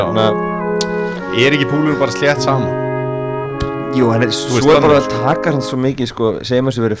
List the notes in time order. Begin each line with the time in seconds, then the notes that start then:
0.00 F3 G#3 G#4 C#5
0.59 B4
1.15 F#3 C#4 F#4 A#4
2.32 C3 D#4 G#4
3.45 C#3 C#4 E4
4.62 G#3 C4 D#4